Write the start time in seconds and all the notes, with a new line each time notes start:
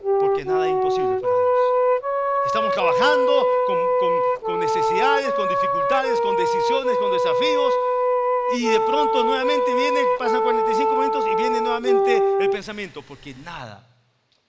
0.00 G4
0.41 F#4
1.21 B4
2.00 C#5
2.78 B4
4.41 A4
5.21 C#5
6.01 A#4
6.81 B4
8.59 A4
9.39 B4
10.20 A4
11.80 G4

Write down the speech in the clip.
porque nada es imposible para Dios. Estamos trabajando con, con necesidades, con dificultades, con decisiones, con desafíos, y de pronto nuevamente viene, pasan 45 minutos y viene nuevamente el pensamiento, porque nada